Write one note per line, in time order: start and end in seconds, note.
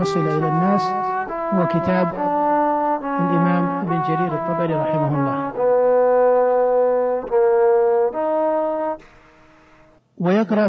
0.00 0.41 G4
0.41 1.27 F#4
1.28 2.14 E4
2.15 3.00 D4
3.00 3.86 C#4
3.87 4.29 F#4
4.29 4.68 E4
4.68 5.11 D#4
5.11 5.54 C#4
5.56 7.27 B3
7.27 8.13 A#3
8.13 8.98 D#4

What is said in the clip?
وصل إلى الناس هو كتاب الإمام ابن جرير الطبري رحمه الله. ويقرأ